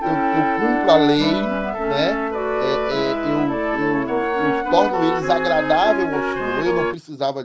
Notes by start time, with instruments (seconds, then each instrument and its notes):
0.00 bassoon C#4, clarinet E4, oboe A4, flute G5
0.57 bassoon D4, flute F#5
0.88 clarinet D4
1.17 bassoon G3, oboe B4, flute E5
1.46 clarinet C#4
1.61 clarinet B3
1.73 bassoon A3, clarinet C#4, oboe A4
2.31 clarinet F#4, oboe B4, flute D5
2.90 bassoon G#3, clarinet E4, flute E5
3.47 bassoon A3, oboe A4, flute D5
3.78 flute C#5
4.07 bassoon A#3, oboe C#5, flute F#5
4.33 clarinet C#4
4.63 bassoon B3, clarinet D4, oboe B4
4.90 clarinet F#4, oboe A4
5.20 bassoon C4, oboe G#4, flute G#5
5.50 clarinet D#4
5.78 bassoon C#4, clarinet F4
6.09 clarinet F#4, oboe A#4
6.35 bassoon G#3, oboe C5
6.63 bassoon A#3, clarinet F4, oboe C#5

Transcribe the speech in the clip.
eu, eu cumpro a lei, né? É, é, eu, eu, eu torno eles agradável ao Senhor. Eu não precisava